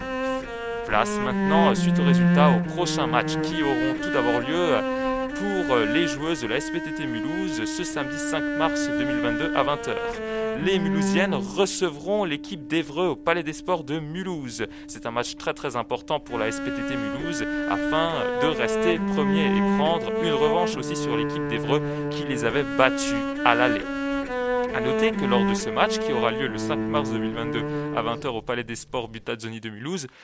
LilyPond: \new Staff \with { instrumentName = "cello" } { \time 4/4 \tempo 4 = 68 c'8 ais8 gis8 g8 f4 dis4 | dis'8 d'8 c'4 d'4 dis'4~ | dis'4 d'2 ais8 a8 | g4 d'2.~ |
d'2~ d'8 cis'4 d'8~ | d'8 b8 a8 g4 a4 d8~ | d4. cis'4 d'8 cis'8 b8 | a8 g8 a4 a,4 d4 | }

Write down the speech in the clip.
place maintenant, suite aux résultats, aux prochains matchs qui auront tout d'abord lieu pour euh, les joueuses de la SPTT Mulhouse ce samedi 5 mars 2022 à 20h. Les Mulhousiennes recevront l'équipe d'Evreux au Palais des Sports de Mulhouse. C'est un match très très important pour la SPTT Mulhouse afin de rester premier et prendre une revanche aussi sur l'équipe d'Evreux qui les avait battus à l'aller. A noter que lors de ce match, qui aura lieu le 5 mars 2022 à 20h au Palais des Sports Butazzoni de Mulhouse,